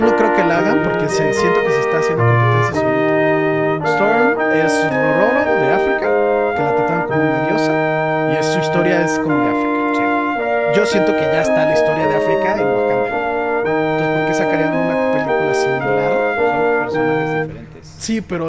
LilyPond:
<<
  \new Staff \with { instrumentName = "trumpet" } { \time 4/4 \tempo 4 = 110 ais'2 dis''2 | d''4 dis''2 f''4 | g''4 gis''4 g''4 f''4~ | f''4 g''2.~ |
g''4 f''2. | g''4 gis''4 ais''4 f''4~ | f''4 g''2 gis''4 | g''4 f''2 g''4 | }
  \new Staff \with { instrumentName = "horn" } { \time 4/4 f'4 g'8 gis'8 ais'2~ | ais'8 gis'8 g'2 ais'4~ | ais'4 c''4 g'4 c''4 | ais'1~ |
ais'2. d''4 | dis''2 cis''4 c''4 | ais'2. c''4 | g'4 c''4 ais'2 | }
  \new Staff \with { instrumentName = "trombone" } { \time 4/4 d'4 dis'4. f'8 g'4 | f'4 dis'2 d'4 | dis'1 | d'4 dis'2.~ |
dis'4 f'2 ais'4~ | ais'4 dis'2. | d'4 dis'2.~ | dis'2 d'4 ais4 | }
  \new Staff \with { instrumentName = "tuba" } { \time 4/4 ais4 dis8 f8 g8 gis8 ais4 | ais,4 dis2 ais4 | dis'8 d'8 c'4 ais4 gis4 | ais4 dis2. |
dis'4 d'2 ais4 | dis'8 cis'8 c'8 ais8 gis8 g8 gis4 | ais4 dis4 dis'8 d'8 c'4 | ais4 gis4 ais4 dis4 | }
>>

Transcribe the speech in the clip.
no creo que la hagan? Porque se, siento que se está haciendo competencia solito. Storm es Rororo de África, que la trataban como una diosa, y es, su historia es como de África. Sí. Yo siento que ya está la historia de África en Wakanda. Entonces, ¿por qué sacarían una película similar? Son personajes diferentes. Sí, pero